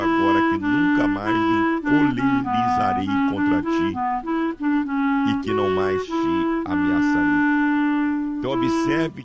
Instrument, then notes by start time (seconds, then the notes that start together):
clarinet
0.00 E4
0.59 D4
1.23 E4
1.82 D4
2.15 C#4
2.43 B3
3.04 C#4
3.34 D4
3.62 E4
3.92 B3
4.23 E4
4.59 D4
4.84 C#4
5.44 F#4
6.07 E4
6.66 D4
8.49 E4